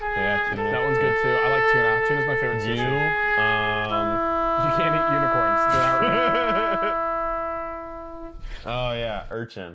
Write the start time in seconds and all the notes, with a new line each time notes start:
0.00 G#4
0.56 A4
2.77 G#4
3.88 E4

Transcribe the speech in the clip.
Yeah, tuna. That one's good too. I like tuna. Tuna's my favorite sushi. U. Um. You can't eat unicorns. They're not real. Oh yeah, urchin.